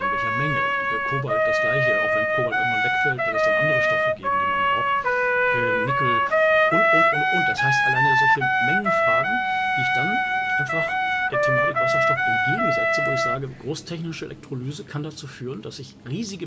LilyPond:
\new Staff \with { instrumentName = "trumpet" } { \time 4/4 \tempo 4 = 143 cis''2. dis''4~ | dis''2 fis''4. e''8 | dis''2 cis''2 | b'2 cis''4 dis''4 |
e''4 fis''4 gis''4 a''4 | fis''4 e''4 fis''2~ | fis''4. e''8 fis''4 d''4 | e''4 fis''4 e''2 | }